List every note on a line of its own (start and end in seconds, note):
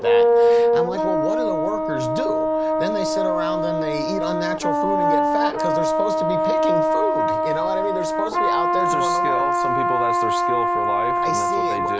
0.00 0.92 A#3
0.92 4.60 D#4
4.60 5.53 D4
5.54 8.31 D#4
8.33 11.99 F4